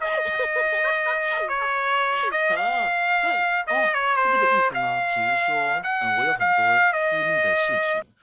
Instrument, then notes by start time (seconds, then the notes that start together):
trumpet
0.00 D#5
1.48 C#5
2.31 D#5
2.56 F5
3.66 D#5
3.94 C#5
4.16 C5
4.74 F5
5.83 F#5
6.39 F5
6.92 D#5